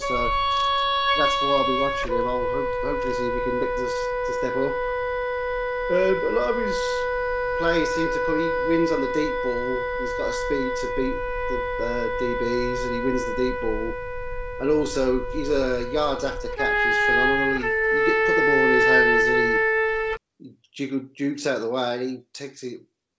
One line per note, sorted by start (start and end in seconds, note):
0.00 2.07 C#5
2.08 16.56 B4
16.56 17.60 G#4
17.61 20.17 A4